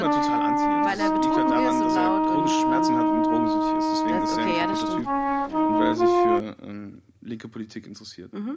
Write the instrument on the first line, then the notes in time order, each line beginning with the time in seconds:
saxophone
0.00 D4
0.95 D#4
5.01 C#4
5.50 D#4
5.95 F4